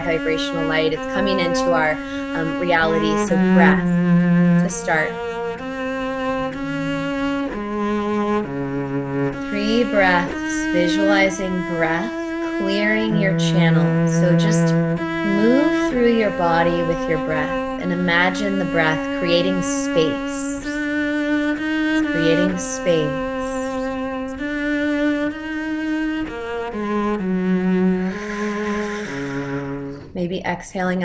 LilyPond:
\new Staff \with { instrumentName = "cello" } { \time 4/4 \tempo 4 = 64 cis'4 c'4 cis'4 gis8 fis8 | f4 ais4 c'4 cis'4 | gis4 cis4 cis'4 dis'4 | e'2 e2 |
e'4 c'2 cis'4~ | cis'2 d'4 dis'8 d'8 | c'2 d'4 dis'4 | ais8 gis8 fis4 gis4 cis4 | }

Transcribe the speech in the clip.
vibrational light. It's coming into our um, reality. So breath to start. Three breaths. Visualizing breath clearing your channel. So just move through your body with your breath and imagine the breath creating space, creating space. Maybe exhaling